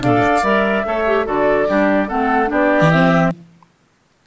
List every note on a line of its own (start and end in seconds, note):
0.00 0.41 D4
0.00 0.42 A4
0.00 0.86 D5
0.00 0.44 F5
0.42 0.84 G3
0.42 0.84 A#4
0.42 1.27 E5
0.84 1.27 A3
0.84 1.05 A4
0.84 1.26 C#5
1.06 1.25 G4
1.25 1.68 D3
1.25 1.66 F#4
1.25 1.67 A4
1.25 2.09 D5
1.67 2.10 G3
1.67 2.07 D4
1.67 2.08 G4
2.07 2.50 A3
2.07 2.46 C4
2.07 2.49 A4
2.07 2.50 F#5
2.46 2.92 B3
2.46 2.87 D4
2.46 3.31 G4
2.46 2.91 D5
2.91 3.31 C4
2.91 3.31 E5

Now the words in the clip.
Goliat. Ale